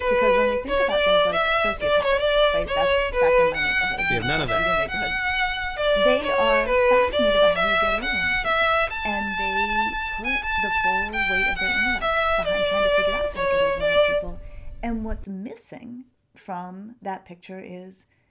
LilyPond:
\new Staff \with { instrumentName = "violin" } { \time 4/4 \tempo 4 = 135 b'4. cis''8 d''4 e''4 | d''8 cis''8 d''4 cis''4 b'4 | fis''4 g''8 fis''8 e''4 fis''4~ | fis''4 d''4 cis''4 b'4 |
d''4 e''4 fis''4 e''4 | a''2. gis''8 a''8~ | a''4 g''4 fis''4 e''4 | d''2 cis''4 d''4 | }